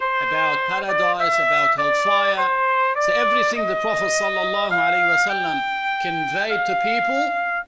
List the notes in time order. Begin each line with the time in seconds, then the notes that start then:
0.00 C5
0.87 D5
1.18 E5
1.77 D5
2.37 C5
2.95 D5
3.55 D#5
4.70 F5
5.29 G5
6.49 F5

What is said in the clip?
about paradise, about hellfire so everything the Prophet ﷺ conveyed to people,